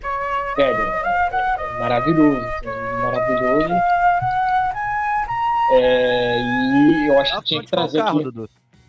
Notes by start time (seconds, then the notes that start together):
0.02 C#5
0.55 D#5
1.03 F5
1.31 F#5
1.56 D#5
2.64 C#5
3.15 D#5
3.68 F5
4.20 F#5
4.73 G#5
5.27 A#5
5.81 G#5